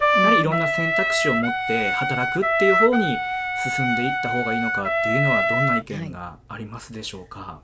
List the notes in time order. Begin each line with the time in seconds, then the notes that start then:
0.00 D5
0.51 E5
1.42 F#5
2.41 E5
2.92 F#5
4.84 E5